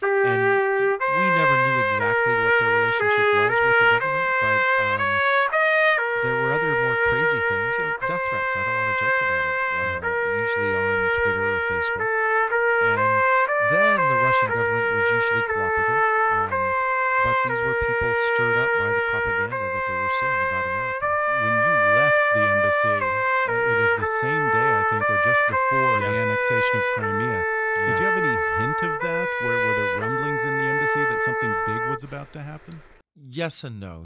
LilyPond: \new Staff \with { instrumentName = "trumpet" } { \time 4/4 \tempo 4 = 60 g'4 c''4 ais'4 gis'8 ais'8 | c''4 cis''8 dis''8 ais'2 | c''2 ais'2 | a'8 ais'8 c''8 d''8 c''8 ais'4 a'8~ |
a'8 c''4 ais'2 c''8~ | c''4 d''2 c''8 ais'8 | a'4 d''8 c''8 b'4 a'4~ | a'4 b'4 a'2 | }